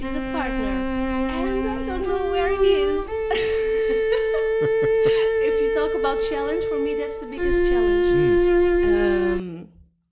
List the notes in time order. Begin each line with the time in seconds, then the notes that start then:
0.00 C4
2.04 G4
3.07 A4
7.37 F4